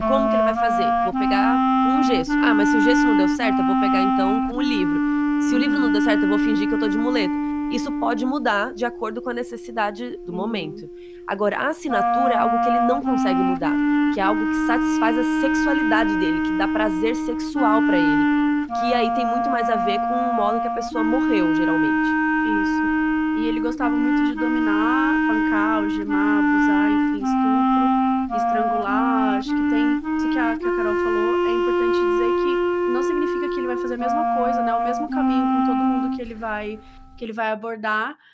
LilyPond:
\new Staff \with { instrumentName = "clarinet" } { \time 4/4 \tempo 4 = 53 a8 ais8 c'4 d'4 c'4 | d'2.~ d'8 f'8~ | f'2~ f'8 ais4 c'8 | d'8 dis'2. d'8~ |
d'8 ais2 dis'4.~ | dis'4 d'8 dis'4. d'4 | c'4 ais8 c'8 d'8 dis'8 f'4~ | f'2 ais4 c'4 | }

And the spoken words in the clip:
Como que ele vai fazer? Vou pegar com o gesso. Ah, mas se o gesso não deu certo, eu vou pegar então com o livro. Se uhum. o livro uhum. não deu certo, eu vou fingir que eu tô de muleta. Isso pode mudar de acordo com a necessidade do uhum. momento. Agora, a assinatura é algo que ele não consegue mudar. Que é algo que satisfaz a sexualidade dele, que dá prazer sexual para ele, que aí tem muito mais a ver com o modo que a pessoa morreu, geralmente. Isso. E ele gostava muito de dominar, pancar, algemar, abusar, enfim, estupro, estrangular. Acho que tem isso que a, que a Carol falou. É importante dizer que não significa que ele vai fazer a mesma coisa, né? O mesmo caminho com todo mundo que ele vai que ele vai abordar,